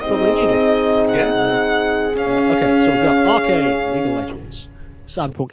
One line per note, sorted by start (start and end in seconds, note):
0.00 2.15 C4
0.00 2.13 D#4
0.00 4.33 G#4
0.00 1.07 D#5
1.08 2.15 F#5
2.13 4.27 C#4
2.13 4.29 C#4
2.13 4.31 F5